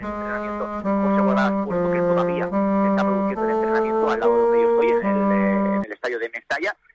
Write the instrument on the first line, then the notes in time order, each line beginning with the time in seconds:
bassoon
0.02 G#3
0.83 G3
1.69 F3
2.50 G3
3.34 A3
4.21 A#3
5.01 G3